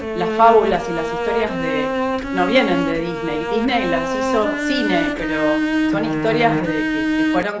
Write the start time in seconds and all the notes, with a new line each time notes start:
0.00 A3
0.75 A#3
1.47 C4
2.23 C#4
2.95 A#3
3.68 C4
4.42 D4
5.19 D#4
5.93 D#3
6.64 D#4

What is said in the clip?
las fábulas y las historias de no vienen de Disney. Disney las hizo cine, pero son historias de que, fueron